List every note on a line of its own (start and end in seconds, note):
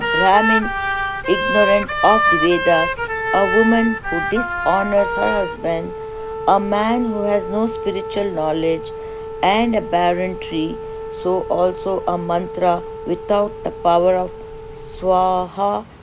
0.00 0.30 A#4
0.32 0.61 A4
0.61 1.23 G4
1.24 1.86 C5
1.87 2.49 D5
2.49 2.96 C5
2.97 3.07 A#4
3.07 4.00 A4
4.03 4.34 G4
4.34 4.95 F4
4.95 5.57 A#4
5.57 15.44 A4